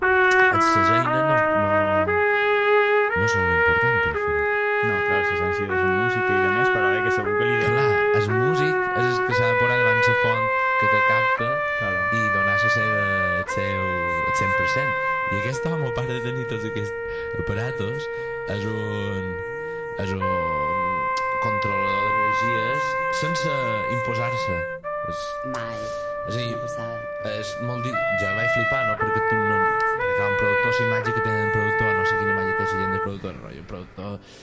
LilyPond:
\new Staff \with { instrumentName = "trumpet" } { \time 4/4 \tempo 4 = 58 fis'8 e'8 dis'4 gis'4 ais'4 | gis'4. fis'4. gis'4 | fis'4 b'4 c''4 d''4~ | d''4 c''2 ais'4~ |
ais'2.~ ais'8 c''8~ | c''1 | d''2. e''4 | a'4 b'4 a'2 | }